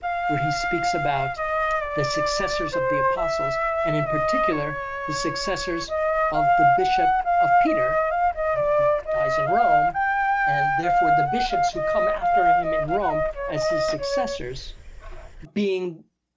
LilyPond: \new Staff \with { instrumentName = "flute" } { \time 4/4 \tempo 4 = 133 f''2. dis''4 | d''2 c''4 e''4~ | e''4 dis''4 cis''2~ | cis''4 dis''4 f''4 fis''4 |
f''4 dis''4 f''8 dis''8 d''4 | dis''4 f''4 g''2 | f''4 fis''8 f''8 dis''4 f''4 | dis''8 f''16 fis''16 dis''8 cis''8 dis''4 cis''4 | }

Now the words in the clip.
where he speaks about the successors of the apostles, and in particular, the successors of the bishop of Peter, right, who dies in Rome, and therefore the bishops who come after him in Rome as his successors, being